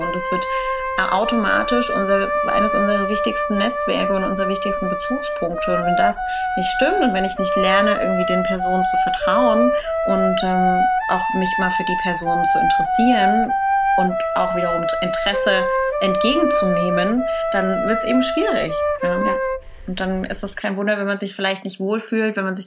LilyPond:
\new Staff \with { instrumentName = "flute" } { \time 4/4 \tempo 4 = 98 c''2 d''2~ | d''1~ | d''4 dis''8 f''8 fis''2 | d''4 e''4 fis''4 d''4 |
e''4 fis''4 a''2 | g''4 fis''4 g''4 e''4~ | e''4 c''4 d''2 | e''2~ e''8 d''8 c''4 | }